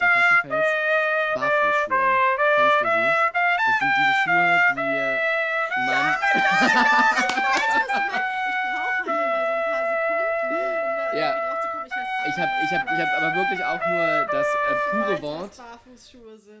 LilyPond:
\new Staff \with { instrumentName = "trumpet" } { \time 4/4 \tempo 4 = 126 f''4 dis''2 d''4 | c''4 d''4 e''4 f''8 a''8 | g''4 f''4 e''2 | fis''4 g''4 a''4 fis''8 g''8 |
a''8 g''8 fis''2 e''4~ | e''1~ | e''4 fis''4 g''4 fis''4 | g''8 fis''8 e''4 d''2 | }